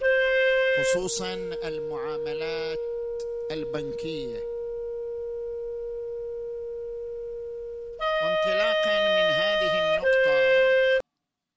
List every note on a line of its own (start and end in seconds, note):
0.00 0.99 C5
0.99 7.99 A#4
7.99 9.99 D#5
10.02 11.00 C5